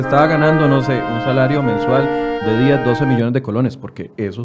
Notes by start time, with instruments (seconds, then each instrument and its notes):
0.00 bassoon C4, clarinet D#4, oboe G4, flute D#5
0.40 bassoon A#3
0.80 bassoon G#3, oboe C5, flute F5
1.61 bassoon A#3, clarinet D4, oboe A#4
2.38 bassoon D#3, clarinet D#4, flute G5